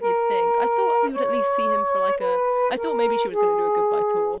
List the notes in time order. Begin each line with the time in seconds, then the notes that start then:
0.00 A#4
1.13 C#5
2.18 B4
2.75 A#4
3.29 G#4